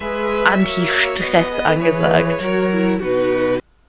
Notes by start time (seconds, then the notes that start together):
0.00 G#3 G#4 B4 E5
0.58 A#3 F#4 C#5
1.18 B3 D#5
1.50 G#4 B4
1.64 A4
1.79 E3 G#4 C#5
2.40 F#3 F#4 A#4
2.71 E4
2.98 B2 D#4 F#4 B4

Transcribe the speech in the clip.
Anti-Stress angesagt.